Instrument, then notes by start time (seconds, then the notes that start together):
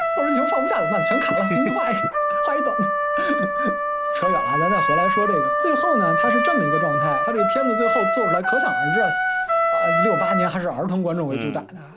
trumpet
0.00 E5
2.12 D5
4.21 C#5
5.24 D5
7.36 E5
8.43 F#5
9.47 E5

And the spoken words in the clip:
后边剧情放不下怎么办？全砍了，重新画一个，画一短的。扯远了，咱再回来说这个。最后呢，它是这么一个状态，它这个片子最后做出来，可想而知啊。啊，六八年还是儿童观众为主打的，